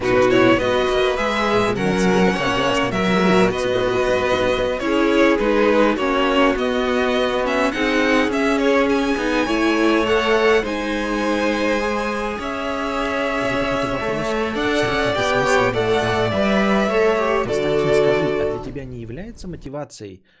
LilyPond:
<<
  \new Staff \with { instrumentName = "violin" } { \time 4/4 \tempo 4 = 103 b'8 cis''8 dis''4 e''4 fis''4~ | fis''4 e''4 dis''2~ | dis''16 cis''4 b'4 cis''4 dis''8.~ | dis''8. e''8 fis''4 e''8 cis''8 gis''8.~ |
gis''4~ gis''16 fis''4 gis''4.~ gis''16~ | gis''4~ gis''16 e''2~ e''8.~ | e''4 fis''4 g''4 fis''4 | e''2 d''2 | }
  \new Staff \with { instrumentName = "violin" } { \time 4/4 fis'4 b'2 ais'4 | cis''4 ais'4 b'2~ | b'16 gis'2 fis'4.~ fis'16~ | fis'4~ fis'16 gis'2~ gis'8.~ |
gis'16 cis''2 c''4.~ c''16~ | c''4~ c''16 cis''2~ cis''8.~ | cis''4 d''4. cis''8 d''4~ | d''4 cis''4 a'2 | }
  \new Staff \with { instrumentName = "viola" } { \time 4/4 dis'8 e'8 fis'4 gis'4 cis'4~ | cis'4 fis'2.~ | fis'16 e'4 dis'4 cis'4 b8.~ | b8. cis'8 dis'4 cis'4. dis'16~ |
dis'16 e'4 a'4 dis'4.~ dis'16~ | dis'16 gis'2.~ gis'8. | a'2 g'4 a'4 | b'4 a'8 g'8 fis'2 | }
  \new Staff \with { instrumentName = "cello" } { \time 4/4 b,4 b8 ais8 gis4 fis4 | ais4 fis4 b2~ | b16 cis'4 gis4 ais4 b8.~ | b4~ b16 c'4 cis'4. b16~ |
b16 a2 gis4.~ gis16~ | gis4~ gis16 cis'2~ cis'8. | a4 d'8 cis'8 b4 a4 | g4 a4 d2 | }
>>